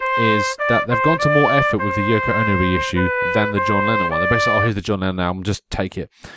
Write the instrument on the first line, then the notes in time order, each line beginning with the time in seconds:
trumpet
0.00 C5
0.59 D5
0.90 C5
1.18 D5
1.79 C5
2.95 B4
3.56 C5
4.10 D5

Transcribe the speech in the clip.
is that they've gone to more effort with the Yoko Ono reissue than the John Lennon one. They're basically, oh, here's the John Lennon album, just take it.